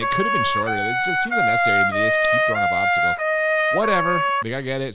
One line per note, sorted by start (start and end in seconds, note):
0.00 0.63 C#5
0.66 1.29 F#5
1.30 1.91 F5
1.91 2.54 D#5
2.54 3.17 F5
3.18 3.81 D#5
3.81 4.43 C#5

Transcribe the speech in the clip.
It could have been shorter. It just seems unnecessary to me. They just keep throwing up obstacles. Whatever. They gotta get it.